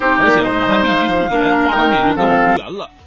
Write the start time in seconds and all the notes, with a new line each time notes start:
0.00 C4 D#4 G4 C5
0.22 A#3 D5
0.41 G#3 C5 D#5
0.66 G3
0.85 G#3 F5
1.06 F3
1.29 A#3 D4 A#4
1.70 D#3 D#4 G5
1.99 D4
2.15 F3 C4 A4 F5